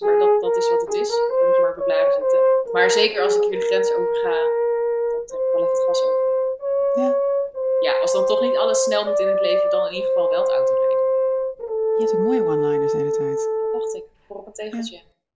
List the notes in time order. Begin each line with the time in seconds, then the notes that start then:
0.01 G#4
0.42 A#4
0.88 G#4
1.09 A#4
1.29 C5
1.77 C#5
2.20 C5
2.66 A#4
3.10 G#4
3.52 A#4
5.30 C5
6.59 C#5
7.54 C5
9.03 D5
9.93 C5
11.59 A#4
11.67 A4